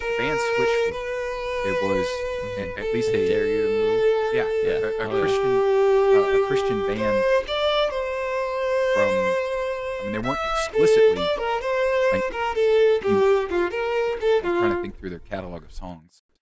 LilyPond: \new Staff \with { instrumentName = "violin" } { \time 4/4 \tempo 4 = 129 ais'2 b'2~ | b'2 a'2~ | a'2. g'4~ | g'2. c''4 |
d''4 c''2.~ | c''2 e''4 a'4 | d''8 ais'8 c''4. ais'8 a'4 | g'4 f'8 ais'4 a'8 f'4 | }